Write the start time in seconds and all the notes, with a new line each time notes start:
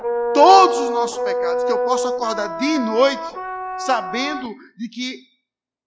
0.00 A#3
1.14 B3
2.22 E4
3.34 F#4